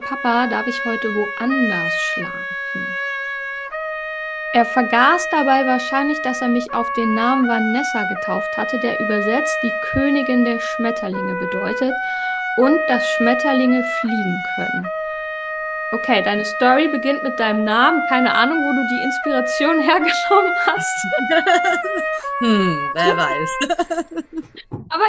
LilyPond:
\new Staff \with { instrumentName = "trumpet" } { \time 4/4 \tempo 4 = 81 cis''2 dis''4 cis''4~ | cis''4 dis''2.~ | dis''4 cis''4 fis''4 dis''4~ | dis''2. b'4 |
fis''4 dis''4. e''8 fis''4 | dis''1 | f''4 fis''4 dis''4 f''4 | fis''4 f''8 dis''8 cis''4 c''4 | }